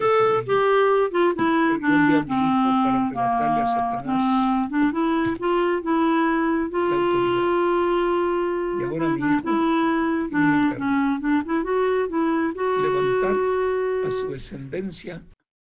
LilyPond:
\new Staff \with { instrumentName = "clarinet" } { \time 4/4 \tempo 4 = 134 a'4 g'4. f'8 e'4 | d'4 c'2 ais4~ | ais4 c'4. d'8 e'4 | f'4 e'2 f'4~ |
f'1 | e'8 d'8 e'2 d'4 | cis'4 d'8 e'8 fis'4 e'4 | fis'1 | }